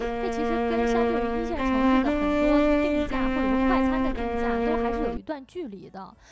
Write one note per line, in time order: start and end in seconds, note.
0.00 1.55 A#3
1.57 2.05 C4
2.05 3.08 D4
3.10 4.14 C4
4.16 5.17 A#3